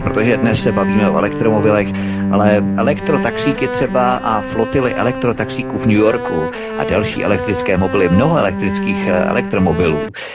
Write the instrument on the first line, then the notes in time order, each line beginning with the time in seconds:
cello
0.00 C3
0.59 G3
1.19 D3
1.79 G2
2.98 G3
3.26 A3
3.55 B3
3.87 G3
4.17 C4
5.35 C3
5.94 B3
6.53 A3
7.14 B3
7.75 C4
8.34 G3
9.52 A3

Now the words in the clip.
protože dnes se bavíme o elektromobilech, ale elektrotaxíky třeba a flotily elektrotaxíků v New Yorku a další elektrické mobily mnoho elektrických eh, elektromobilů